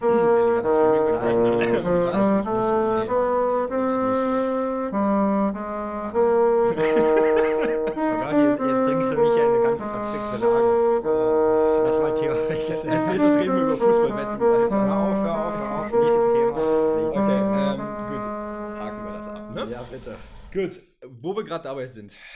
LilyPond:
\new Staff \with { instrumentName = "bassoon" } { \time 4/4 \tempo 4 = 98 ais4 dis4 ais,4 f8 g8 | a4 b4 c'2 | g4 gis4 ais4 dis4~ | dis4 dis'8 d'8 c'4 ais4 |
gis4 ais4 dis2~ | dis4 dis'8 d'8 c'8 ais8 gis8 ais8 | g4 gis4 ais4 dis4 | g4 gis2. | }